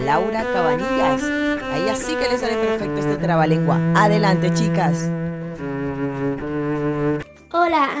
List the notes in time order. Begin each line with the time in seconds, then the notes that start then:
0.00 A3
0.40 B3
0.79 C4
1.19 D4
1.60 C4
2.02 B3
2.40 A3
2.80 D3
3.19 E3
5.57 C#3
6.40 D3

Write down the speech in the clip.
Laura Cabanillas? A ella sí que le sale perfecto este trabalengua. Adelante, chicas. Hola